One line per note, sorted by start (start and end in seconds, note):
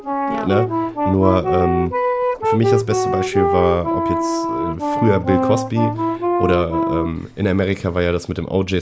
0.00 0.46 C#4
0.46 0.67 F#4
0.67 0.91 E4
0.92 1.16 D4
1.17 1.40 E4
1.40 1.88 F#4
1.90 2.37 B4
2.40 2.59 A4
2.59 2.82 G4
2.84 3.30 F#4
3.30 3.77 G4
3.80 4.75 E4
4.76 5.22 D4
5.22 5.69 C4
5.72 5.94 D4
5.94 6.17 E4
6.17 6.65 F4
6.66 7.14 E4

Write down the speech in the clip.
Ja. Ne? Nur ähm, für mich das beste Beispiel war, ob jetzt äh, früher Bill Cosby oder ähm, in Amerika war ja das mit dem O.J.